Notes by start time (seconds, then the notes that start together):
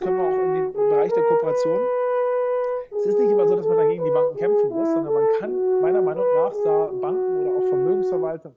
0.01 F#4
0.74 G#4
1.08 A#4
1.43 B4
2.91 G#4
3.61 A4
3.98 B4
4.35 G#4
4.70 E4
5.06 A4
5.43 F#4
6.14 B4
6.51 G#4
6.88 F#4